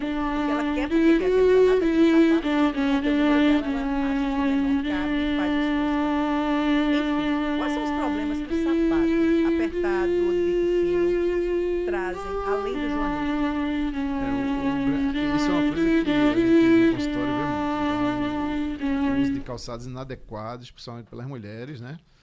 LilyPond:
\new Staff \with { instrumentName = "viola" } { \time 4/4 \tempo 4 = 99 d'4. e'8 fis'4 e'4 | d'8 cis'8 d'4 cis'2 | d'1~ | d'2 e'2 |
f'1 | g'4 d'2 cis'4~ | cis'4 d'4 e'8 d'8 e'4 | d'2. cis'4 | }